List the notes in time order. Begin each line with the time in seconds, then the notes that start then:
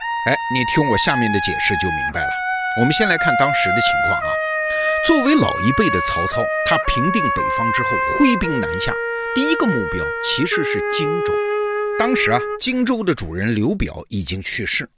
0.00 A#5
1.05 G#5
2.13 F#5
3.18 F5
4.21 D#5
5.25 C#5
6.31 D#5
6.84 C#5
7.36 C5
8.43 A#4
10.51 G#4